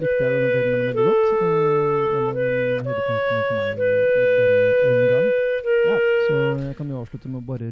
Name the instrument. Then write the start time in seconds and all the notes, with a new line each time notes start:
clarinet
0.00 B4
0.94 A4
2.34 B4
2.84 C#5
3.77 B4
5.63 A#4